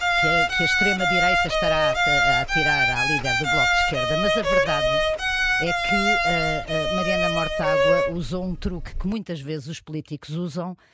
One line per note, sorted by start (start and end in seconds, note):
0.00 0.49 F5
0.49 0.98 F#5
0.99 1.48 F5
1.49 1.94 D#5
1.94 2.44 F5
2.48 2.95 G5
2.95 3.20 G#5
3.24 3.44 G5
3.44 3.93 F5
3.94 4.43 D#5
4.43 4.65 C#5
4.65 5.15 D#5
5.18 5.66 F#5
5.66 6.64 F5
6.68 7.63 D#5
7.63 8.12 C#5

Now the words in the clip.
que, a, que a extrema-direita estará a, a atirar à líder do Bloco de Esquerda. Mas a verdade é que uh, Mariana Mortágua usou um truque que muitas vezes os políticos usam,